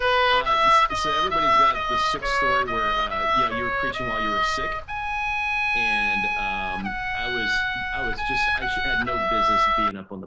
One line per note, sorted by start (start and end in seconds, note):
0.00 0.44 B4
0.44 0.88 E5
0.89 1.30 D#5
1.30 1.73 E5
1.73 2.18 D#5
2.21 2.65 C#5
2.66 3.09 D#5
3.09 3.50 E5
3.50 3.93 C#5
3.93 4.81 D#5
4.87 6.84 G#5
6.84 8.16 F#5
8.17 8.60 G#5
8.60 9.04 F#5
9.06 9.91 E5